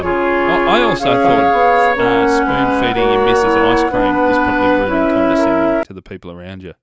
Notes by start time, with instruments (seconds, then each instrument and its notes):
0.00 bassoon C#3, clarinet F4, oboe G#4, flute C#5
0.98 bassoon C#4, clarinet G#4, oboe C#5, flute F5
1.52 bassoon B3
1.95 bassoon A#3, clarinet C#4, flute F#5
2.46 bassoon G#3, oboe B4
2.93 bassoon A#3, clarinet F#4, oboe C#5
3.41 clarinet E4
3.90 bassoon B3, clarinet D4, oboe B4
4.86 bassoon C#4, clarinet E4, flute E5
5.38 oboe A#4